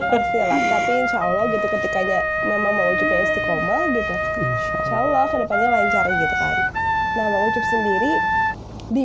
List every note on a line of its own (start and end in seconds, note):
0.00 1.20 F5
1.20 5.49 D#5
5.50 6.08 F5
6.08 6.69 F#5
6.74 8.54 A5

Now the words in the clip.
pastilah. Tapi insya Allah gitu ketikanya memang Mang Ucupnya istiqomah gitu. insya Allah Insya Allah ke depannya lancar gitu kan. Nah Mang Ucup sendiri di